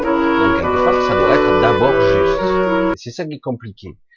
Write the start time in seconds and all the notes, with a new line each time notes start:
0.00 C#3 E4 A#4 C#5
0.60 B2 F#4 B4 D5
1.22 D3
1.79 E3 G4 C#5
2.37 F#3 F#4 A#4
2.66 E4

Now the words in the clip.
Donc quelque part, ça doit être d'abord juste. Et c'est ça qui est compliqué.